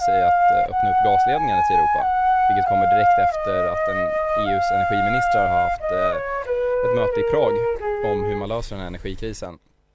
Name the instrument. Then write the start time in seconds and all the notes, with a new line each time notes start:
flute
0.00 F5
0.69 F#5
1.35 G#5
2.00 F#5
2.66 F5
3.31 D#5
4.45 F5
5.80 D#5
6.11 C#5
6.45 B4
7.11 A#4
7.80 G#4